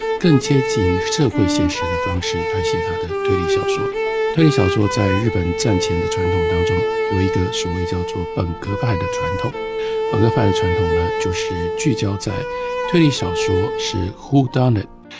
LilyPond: \new Staff \with { instrumentName = "violin" } { \time 4/4 \tempo 4 = 137 a'8 gis'8 a'2 d'4 | b'4 a'2 g'4~ | g'4 a'4 g'4 b'4 | a'1~ |
a'2.~ a'8. b'16~ | b'4.~ b'16 a'2~ a'16~ | a'1 | b'2 a'2 | }